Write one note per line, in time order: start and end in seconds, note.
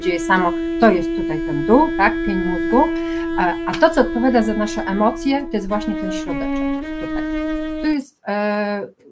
0.00 5.66 E4
5.70 6.26 D#4
6.26 6.82 C#4
6.82 7.93 D#4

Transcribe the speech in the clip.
dzieje samo. To jest tutaj ten dół, tak, pień mózgu. E, a to, co odpowiada za nasze emocje, to jest właśnie ten środeczek tutaj. To jest